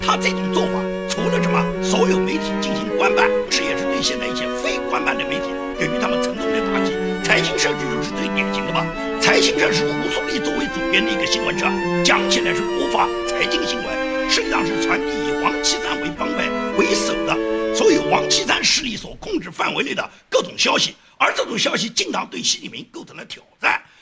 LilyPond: <<
  \new Staff \with { instrumentName = "violin" } { \time 4/4 \tempo 4 = 104 cis''1 | dis''4 b'4 cis''4 dis''4 | cis''2 d''4 e''4 | fis''2 e''2~ |
e''8 fis''4. g''4. a''8~ | a''4 ais''2 g''4~ | g''4 a''8 g''8 fis''2 | e''4 d''4 cis''4 d''4 | }
  \new Staff \with { instrumentName = "violin" } { \time 4/4 ais'2 b'4 ais'4~ | ais'4 gis'4 fis'2~ | fis'2. a'4~ | a'8 g'8 a'8 fis'8 b'4. a'8~ |
a'2~ a'8 c''4. | ais'8 c''8 d''8 e''8 d''2 | c''4 a'2. | b'2 a'2 | }
  \new Staff \with { instrumentName = "viola" } { \time 4/4 fis'2 gis'4 fis'4 | dis'2 cis'4 b4 | cis'2 b4 cis'4 | d'2.~ d'8 cis'8~ |
cis'8 d'2 e'4 f'8~ | f'1 | dis'4 e'4 d'2 | b4 e'2 fis'4 | }
  \new Staff \with { instrumentName = "cello" } { \time 4/4 fis2 f4 fis4 | g4 gis4 ais4 b4~ | b4 ais4 b4 a8 g8 | fis8 e8 d4 g4 e8 a8~ |
a8 d4 d'4 c'8 ais8 a8 | g8 f8 g8 a8 ais4 b4 | c'4 cis'4 d'2 | gis2 a4 d4 | }
>>